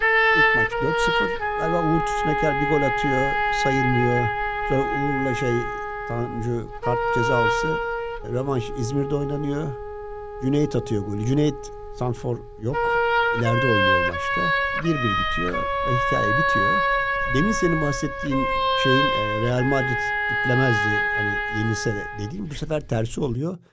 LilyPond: \new Staff \with { instrumentName = "oboe" } { \time 4/4 \tempo 4 = 86 a'4 ais'4 gis'2~ | gis'1~ | gis'4.~ gis'16 ais'2 gis'16~ | gis'1~ |
gis'2~ gis'16 ais'4 c''8.~ | c''16 cis''4 dis''4 cis''4.~ cis''16~ | cis''2~ cis''16 c''4.~ c''16 | gis'1 | }